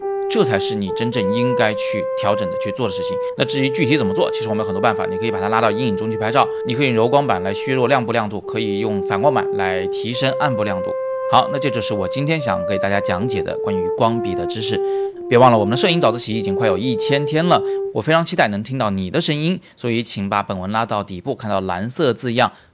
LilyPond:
\new Staff \with { instrumentName = "horn" } { \time 4/4 \tempo 4 = 107 g'4. a'8 b'4 c''4~ | c''4 b'4 a'2~ | a'1~ | a'2. g'4~ |
g'2 c''2~ | c''2 d''4 c''8 g'8 | a'4 f'4 g'4 f'4~ | f'4 g'4 a'4 g'4 | }